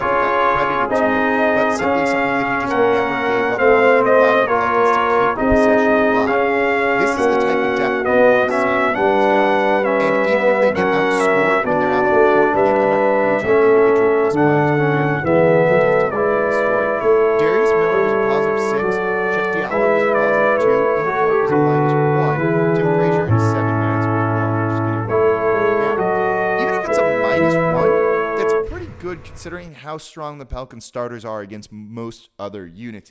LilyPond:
<<
  \new Staff \with { instrumentName = "trumpet" } { \time 4/4 \tempo 4 = 67 cis''4 dis''4 f''4 fis''4 | f''8 dis''8 cis''4 dis''4 f''4 | fis''4 dis''8 e''8 fis''4 e''4 | fis''8 e''8 d''4 e''2 |
fis''4 e''4 d''4 cis''4~ | cis''4 d''4 e''8 d''8 cis''4 | b'2 a'2 | cis''4 dis''4 e''4 cis''4 | }
  \new Staff \with { instrumentName = "horn" } { \time 4/4 gis'2. ais'4 | c''4 ais'4 gis'2 | fis'2 b'2 | ais'4 fis'4 b'4 a'4~ |
a'4 gis'8 a'8 b'4 a'4~ | a'2 b'4. a'8~ | a'4 gis'4 e'2 | a'2 b'4. a'8 | }
  \new Staff \with { instrumentName = "trombone" } { \time 4/4 f'4 dis'4 cis'2 | c'4 f'4 dis'4 cis'4~ | cis'4 b8 cis'8 d'4 cis'8 b8 | cis'4 d'2 cis'4 |
d'8 cis'8 b4 e'2~ | e'4 fis'4 e'4. fis'16 g'16 | fis'4 e'8 d'8 cis'2 | e'4 fis'4 e'2 | }
  \new Staff \with { instrumentName = "tuba" } { \time 4/4 cis'4 c'4 cis'4 ais4 | a4 ais4 c'4 cis'4 | ais4 b4 g2 | fis4 b8 a8 g4 a4 |
d4 e8 fis8 gis4 a4 | g4 fis4 gis4 a4 | d4 e4 a,2 | a8 gis8 fis4 gis8 e8 a4 | }
>>